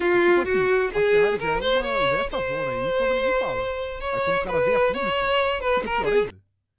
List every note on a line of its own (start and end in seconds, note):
0.00 0.45 F4
0.45 0.91 F#4
0.93 1.38 G#4
1.39 1.60 A#4
1.60 1.82 C5
1.82 2.28 C#5
2.31 4.00 C5
4.00 4.46 C#5
4.48 4.94 B4
4.94 5.60 C#5
5.60 5.83 B4
5.86 6.04 A#4
6.04 6.27 G#4